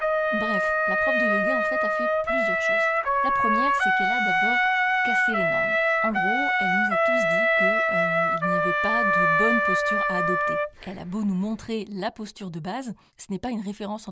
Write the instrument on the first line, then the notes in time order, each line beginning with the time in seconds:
trumpet
0.00 D#5
2.26 E5
3.05 C#5
3.79 F#5
5.33 E5
6.14 F#5
6.90 E5
8.41 D5